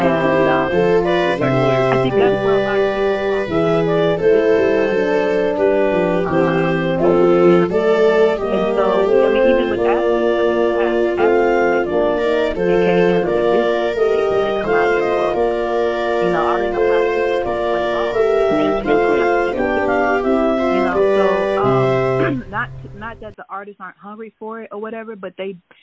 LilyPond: <<
  \new Staff \with { instrumentName = "clarinet" } { \time 4/4 \tempo 4 = 86 c''4. d''8 e''4 d''4~ | d''4 e''8 d''8 c''2 | b'4 c''4 a'4 d''4 | dis''8 d''8 c''4 d''2 |
f''4 d''4 c''4 d''4 | dis''4 f''8 dis''8 d''2 | c''4 d''4 e''4 f''4 | g''8 f''8 e''4 d''4 e''4 | }
  \new Staff \with { instrumentName = "viola" } { \time 4/4 g'4 a'8 b'8 c''4 b'4~ | b'2 a'2 | g'2 f'4 a'4 | g'4. f'2~ f'8~ |
f'4. ais'8 a'4 ais'4~ | ais'4 c''4 ais'2 | c''4 ais'2 c''4 | g'4. c''8 b'4 c''4 | }
  \new Staff \with { instrumentName = "horn" } { \time 4/4 e'4 f'4 g'2~ | g'4 gis'4 e'4 d'4~ | d'4 c'2 a4 | ais4 c'4 ais2 |
c'4 d'8 dis'8 f'2 | g'4 f'2.~ | f'2 g'4 f'4 | d'4 e'8 f'8 g'2 | }
  \new Staff \with { instrumentName = "tuba" } { \time 4/4 c'4 f4 c4 g4~ | g4 e4 a8 g8 fis4 | g8 f8 e4 f4 fis4 | g4 a4 ais2 |
a4 ais4 f4 ais4 | a8 g8 a4 ais2 | a4 ais4 a8 g8 a4 | b4 c'4 g4 c4 | }
>>